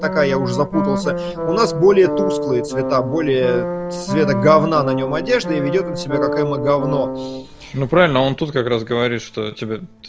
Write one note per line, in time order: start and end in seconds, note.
0.00 0.67 F#3
0.71 1.02 G3
1.02 1.33 F3
1.33 2.01 E3
2.01 2.68 D3
2.68 3.35 C3
3.40 4.06 F3
4.06 4.71 G3
4.71 5.39 C3
5.42 6.06 F3
6.06 6.74 D3
6.75 7.42 C3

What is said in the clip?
такая, я уже запутался, у нас более тусклые цвета, более цвета говна на нем одежда, и ведет он себя как эмо говно. Ну, правильно, он тут как раз говорит, что тебя,